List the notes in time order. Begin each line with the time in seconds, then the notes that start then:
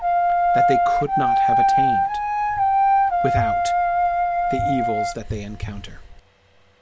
0.00 F5
1.06 G5
2.06 G#5
2.58 G5
3.10 F5